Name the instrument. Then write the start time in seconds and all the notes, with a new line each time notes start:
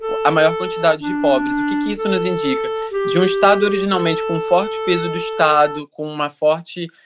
clarinet
0.00 A4
0.99 D4
1.95 A4
2.91 G4
3.91 A4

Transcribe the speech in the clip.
a maior quantidade de pobres. O que, que isso nos indica? De um Estado originalmente com um forte peso do Estado, com uma forte.